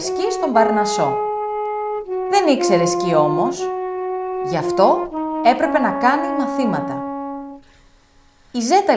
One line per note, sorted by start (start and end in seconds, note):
0.00 0.50 F#4
0.50 2.03 G#4
2.03 2.54 F#4
2.54 3.54 F4
3.54 4.56 F#4
4.57 5.08 F4
5.08 5.58 D#4
5.58 7.61 C#4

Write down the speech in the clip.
σκι στον Παρνασό. Δεν ήξερε σκι όμως, γι' αυτό έπρεπε να κάνει μαθήματα. Η Ζέτα